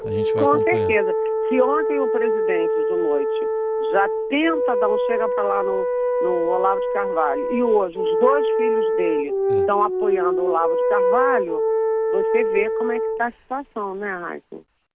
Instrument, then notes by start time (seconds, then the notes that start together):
horn
0.00 A4
4.42 B4
7.95 A4
9.27 G4
9.72 F#4
10.59 B4
11.47 A4